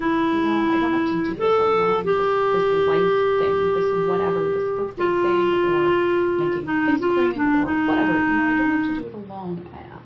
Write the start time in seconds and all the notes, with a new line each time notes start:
0.00 E4
1.37 A4
2.04 G4
4.97 F4
6.64 D#4
6.99 F4
7.35 D4
7.64 D#4